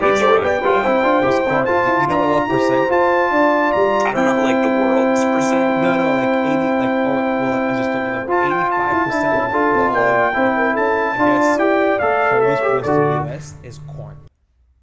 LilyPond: <<
  \new Staff \with { instrumentName = "trumpet" } { \time 4/4 \tempo 4 = 145 d''4 g''2. | a''4 ais''2 a''4~ | a''4 ais''4 g''2~ | g''1~ |
g''1 | a''8 g''8 a''2. | g''2 a''2 | g''4 f''4 e''4 d''4 | }
  \new Staff \with { instrumentName = "horn" } { \time 4/4 b'8 c''8 d''8 b'8 c''2~ | c''4 d''4 c''2 | d''2 c''2~ | c''1~ |
c''1~ | c''2 e''4 a'4 | d''4 c''8 ais'8 a'4 d''4~ | d''2 cis''4 a'4 | }
  \new Staff \with { instrumentName = "trombone" } { \time 4/4 g'4. f'8 e'8 f'8 g'8 e'8 | f'2 g'4 f'4~ | f'2 e'2~ | e'1~ |
e'1 | f'2 e'4 f'4~ | f'4 e'2 f'4 | g'4 a'4. g'8 fis'4 | }
  \new Staff \with { instrumentName = "tuba" } { \time 4/4 g8 a8 b8 g8 c'8 d'8 e'8 c'8 | f'8 e'8 d'4 e'4 f'4 | d'4 g4 c'2~ | c'1~ |
c'1 | f'4. e'8 d'8 cis'8 d'8 c'8 | ais4 c'4 cis'4 d'4 | e'4 a2 d4 | }
>>